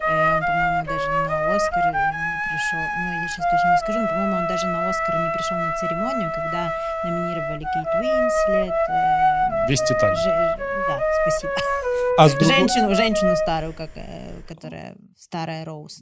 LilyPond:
\new Staff \with { instrumentName = "flute" } { \time 4/4 \tempo 4 = 142 dis''4 f''4 cis''4 dis''4 | f''8 g''8 gis''2. | f''4 e''2.~ | e''1~ |
e''2 fis''8 e''8 dis''4~ | dis''8 e''8 fis''4. e''8 dis''4 | e''4 cis''4 dis''4 cis''4 | b'4 cis''4 fis''8 e''8 dis''4 | }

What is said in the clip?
Э, он, по-моему, даже на Оскар э, не пришел. Ну, я сейчас точно не скажу, но, по-моему, он даже на Оскар не пришел на церемонию, когда номинировали Кейт Уинслет. э, Весь Титаник. же- ж- да, спасибо. А с другой... Женщину, женщину старую, как, э, которая старая Роуз.